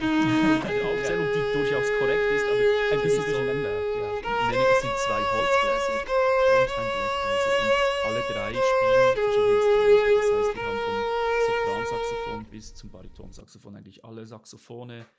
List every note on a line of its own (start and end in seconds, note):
0.00 0.62 D#4
0.66 4.22 G#4
4.23 4.52 A#4
4.52 4.81 C5
4.81 6.05 C#5
6.07 6.67 C5
6.67 8.53 C#5
8.53 9.15 C5
9.15 10.54 G#4
10.55 12.40 A#4